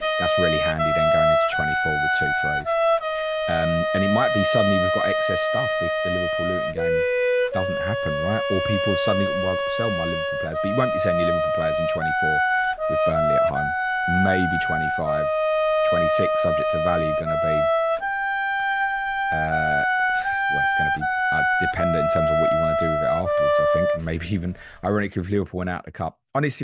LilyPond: \new Staff \with { instrumentName = "clarinet" } { \time 4/4 \tempo 4 = 80 dis''4 e''4 fis''4. e''8 | dis''1~ | dis''4 b'4 cis''2~ | cis''2 dis''2 |
fis''4 dis''8 e''8 fis''2 | dis''2. e''4 | g''2 fis''4 g''4 | fis''4 e''2 d''4 | }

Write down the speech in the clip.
that's really handy then going into 24 with two threes. Um, and it might be suddenly we've got excess stuff if the Liverpool Luton game doesn't happen, right? Or people suddenly, well, I've got to sell my Liverpool players, but you won't be selling your Liverpool players in 24 with Burnley at home, maybe 25 26 subject to value going to be uh well it's going to be uh, dependent in terms of what you want to do with it afterwards i think maybe even ironically if liverpool went out the cup honestly